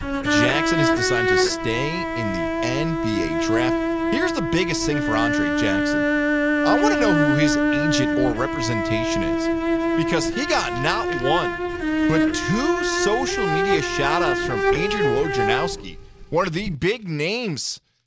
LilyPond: \new Staff \with { instrumentName = "cello" } { \time 4/4 \tempo 4 = 122 cis'8 d'8 e'4 fis'4 e'4~ | e'1~ | e'2 d'2~ | d'1~ |
d'4 e'2.~ | e'4 f'2. | dis'4 f'2 g'4 | f'4. g'8 gis'4 g'4 | }